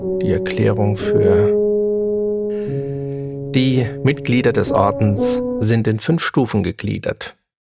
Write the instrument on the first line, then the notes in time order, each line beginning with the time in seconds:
tuba
0.00 F#3
1.01 G#3
2.67 C#3
4.66 C#4
5.17 B3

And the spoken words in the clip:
die Erklärung für die Mitglieder des Ordens sind in fünf Stufen gegliedert.